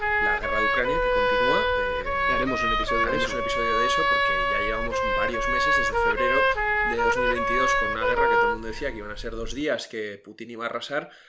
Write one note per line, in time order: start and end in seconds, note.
0.00 0.41 G#4
0.42 0.82 C#5
0.83 2.04 B4
2.04 2.45 C#5
2.46 2.86 D#5
2.86 3.07 C#5
3.07 3.27 C5
3.29 4.90 C#5
4.90 5.31 C5
5.32 5.92 C#5
5.92 6.13 A#4
6.16 6.55 C5
6.55 6.96 G#4
6.97 7.14 A#4
7.14 7.34 B4
7.34 7.96 C#5
8.00 8.15 B4
8.15 8.55 A#4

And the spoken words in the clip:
la guerra de Ucrania, que continúa. Eh, y haremos un episodio haremos de eso. un episodio de eso, porque ya llevamos varios meses, desde febrero de 2022, con una guerra que todo el mundo decía que iban a ser dos días, que Putin iba a arrasar,